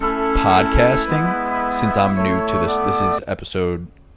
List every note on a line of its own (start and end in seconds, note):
0.00 1.06 A3
0.00 1.06 C#4
0.00 3.19 E4
0.00 1.04 A4
1.04 2.14 G#3
1.04 2.14 B3
1.04 2.11 B4
2.14 2.66 A3
2.14 3.19 A3
2.14 2.66 C#5
2.66 3.19 B3
2.66 3.19 D5